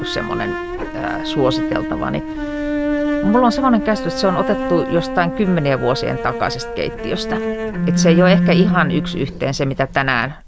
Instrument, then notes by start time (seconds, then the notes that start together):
cello
0.00 F4
0.84 D#4
2.36 D4
3.90 C4
5.43 A#3
6.97 A3
7.73 F3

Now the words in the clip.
semmoinen äh, suositeltava, niin mulla on semmoinen käsitys, että se on otettu jostain kymmeniä vuosien takaisesta keittiöstä. Et se ei ole ehkä ihan yksi yhteen se, mitä tänään